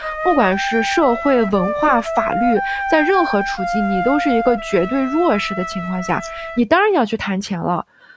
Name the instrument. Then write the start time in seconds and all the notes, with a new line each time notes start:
flute
0.00 D#5
0.50 G5
1.00 E5
1.52 D5
2.04 E5
2.29 F5
2.54 G5
3.56 F5
4.57 E5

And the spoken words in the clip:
不管是社会、文化、法律，在任何处境，你都是一个绝对弱势的情况下，你当然要去谈钱了。